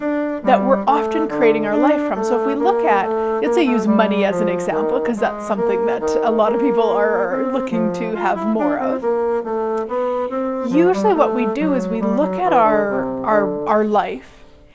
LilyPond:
\new Staff \with { instrumentName = "bassoon" } { \time 4/4 \tempo 4 = 140 d'4 g4 a4 d4 | d'4 a4 ais4 a4 | ais8 a8 g4 f4 dis4 | gis4 ais4 dis4 ais4~ |
ais4 c'4 f4 f'8 e'8 | d'8 c'8 ais4 a4 b4 | c'4 f8 g8 a4 fis4 | g8 fis8 e8 d8 c4 d4 | }